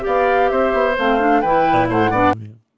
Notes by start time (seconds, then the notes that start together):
0.00 B3 G4 D5 F5
0.48 C4 C5 E5
0.72 B3
0.97 A3 C4 F5
1.19 D4
1.41 E3 E4 B4 G5
1.89 A3 C5 F#5
2.10 B3 D4 D5